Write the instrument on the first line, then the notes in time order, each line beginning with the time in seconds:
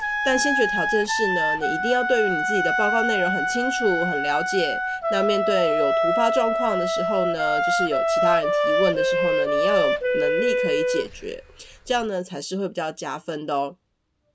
clarinet
0.00 G#5
1.07 A5
1.60 F#5
5.01 E5
7.36 F5
7.89 E5
8.41 D5
8.94 C5
9.45 D5
10.01 B4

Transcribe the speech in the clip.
但先决条件是呢，你一定要对于你自己的报告内容很清楚、很了解。那面对有突发状况的时候呢，就是有其他人提问的时候呢，你要有能力可以解决，这样呢才是会比较加分的哦。